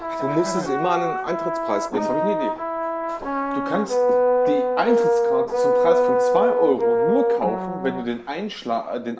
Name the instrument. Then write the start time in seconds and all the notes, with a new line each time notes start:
trombone
0.00 E4
0.65 F#4
1.26 E4
1.95 D#4
2.57 E4
3.23 C#4
3.87 B3
4.83 A#3
5.50 B3
6.77 A#3
7.43 F#3